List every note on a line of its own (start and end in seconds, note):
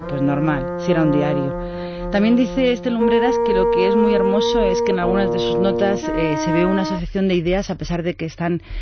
0.00 2.97 F3
2.97 4.97 A#3
5.00 6.00 A#2
6.01 7.00 D#4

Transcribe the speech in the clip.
pues normal, si era un diario. También dice este Lumbreras que lo que es muy hermoso es que en algunas de sus notas eh, se ve una asociación de ideas a pesar de que están